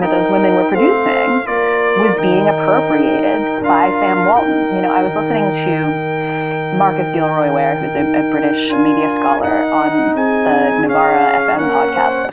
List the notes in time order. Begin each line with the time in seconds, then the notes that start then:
0.00 D#4 A#4 G5
0.72 A3 C4 C5 F5
1.44 A#3 F4 A#4 D5
2.16 D#3 D#4 G5
2.87 D#4
3.60 D4 F4 F5
4.36 D#4 G5
5.05 D#3
7.98 D#4
8.68 D4 F4 G#5
9.39 D#4 F#5
10.14 C4 G#4 G#5
10.84 C#4 F5
11.57 A#3 A#4 F#5
11.93 C5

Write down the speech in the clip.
that those women were producing was being appropriated by Sam Walton. You know, I was listening to Marcus Gilroy Ware, who's a, a British media scholar, on the Novara FM podcast a